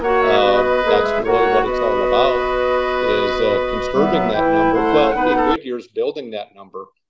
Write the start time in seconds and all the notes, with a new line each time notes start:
0.00 A#3 F#4 C#5 F#5
0.21 E5
0.40 B3 B4 D#5
0.83 A#3 G#4
1.02 G#3 E5
1.24 A#3 F#4 C#5 F#5
1.63 B3 B4 D#5
3.93 G3 B3 E5
4.12 F#3
4.32 E3 E4 G5
4.73 A3 C5 F#5
5.12 B3 D#4 B4
5.36 A4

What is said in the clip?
Uh, that's really what it's all about. is uh, conserving that number. Well, in good years, building that number.